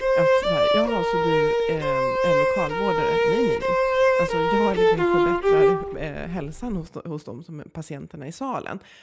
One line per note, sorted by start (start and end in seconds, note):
0.00 0.43 C5
0.43 0.87 D5
0.87 1.78 A#4
1.80 2.69 C5
2.69 3.60 A#4
3.60 4.28 C5
4.28 4.74 A#4
4.76 4.98 A4
4.98 5.41 F4
5.41 5.87 G4